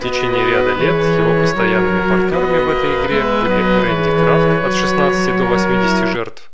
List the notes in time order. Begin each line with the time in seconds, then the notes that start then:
0.00 B3 F#4 B4 D#5
0.77 E3 G#4 C#5
1.54 F#3 F#4 A#4
2.29 B3 B4 D#5
2.71 A#3
3.10 G#3 B3 E5
3.47 F#3 D#5
3.85 E3 G#4 C#5
4.61 F#3 F#4
5.41 A#4
5.79 E4